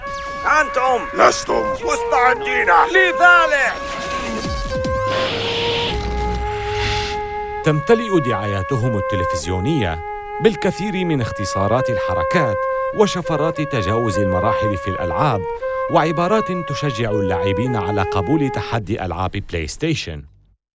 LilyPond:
\new Staff \with { instrumentName = "flute" } { \time 4/4 \tempo 4 = 102 cis''2~ cis''8 c''8 ais'4 | gis'8 ais'8 c''4 cis''2 | c''4 ais'4 gis'2~ | gis'4 cis''2 c''4 |
gis'2. cis''4 | c''2 cis''8 c''8 cis''4 | c''4 cis''8 c''8 ais'8 c''8 cis''4~ | cis''4 b'4 gis'2 | }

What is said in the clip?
أنتم لستم مستعدين. لذلك. تمتلئ دعاياتهم التلفزيونية بالكثير من اختصارات الحركات وشفرات تجاوز المراحل في الألعاب وعبارات تشجع اللاعبين على قبول تحدي ألعاب بلاي ستيشن